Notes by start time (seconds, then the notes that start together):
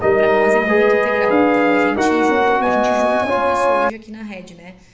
0.00 G3 D#4 A#4 D#5
0.66 G#3 G#4 B4
1.29 D4 F5
1.95 D#4 F#4 A#4 F#5
2.29 C#4
2.59 B3 D#5 G#5
3.24 C#4 F4 C#5